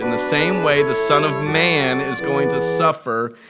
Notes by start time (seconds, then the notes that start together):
0.00 B3 D4 F#4 B4
0.37 G#4
0.71 A3 E4 A4 C#5
1.10 G3
1.46 F#3 F#4 D5
2.18 E3 B3 G#4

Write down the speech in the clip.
In the same way, the Son of Man is going to suffer